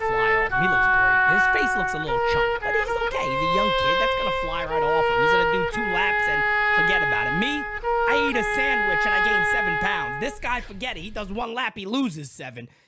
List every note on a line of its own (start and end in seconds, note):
0.00 0.50 A4
0.50 2.06 F#4
2.06 2.58 A#4
2.61 2.86 G#4
2.86 3.10 A#4
3.10 4.67 C5
4.70 5.72 A#4
5.72 7.80 G#4
7.83 8.32 A#4
8.32 10.41 G#4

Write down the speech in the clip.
fly off him. He looks great. His face looks a little chunk, but he's okay. He's a young kid. That's gonna fly right off him. He's gonna do two laps and forget about it. Me, I eat a sandwich and I gain seven pounds. This guy, forget it. He does one lap, he loses seven.